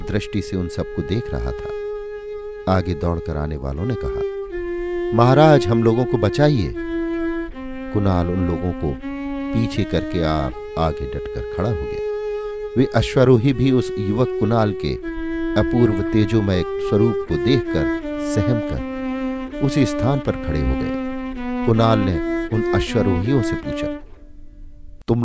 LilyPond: \new Staff \with { instrumentName = "viola" } { \time 4/4 \tempo 4 = 80 gis'1~ | gis'4 g'4 f'2~ | f'4 e'4 c'2 | cis'4 dis'4 gis'2~ |
gis'2 fis'2 | e'2 g'4 f'8 e'8 | d'4 c'4 d'4 c'4~ | c'8 b8 c'8 e'8 f'8 b8 e'8 d'8 | }